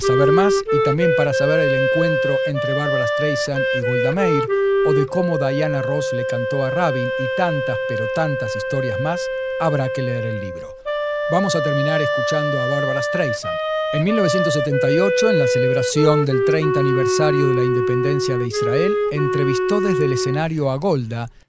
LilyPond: \new Staff \with { instrumentName = "clarinet" } { \time 4/4 \tempo 4 = 94 g'4 a'8 b'8 c''2 | d''4. c''8 b'8 a'8 g'4 | c''1~ | c''1~ |
c''4 d''2.~ | d''4 dis''4 d''4 b'4~ | b'4 a'8 g'8 fis'2~ | fis'4 gis'4 fis'2 | }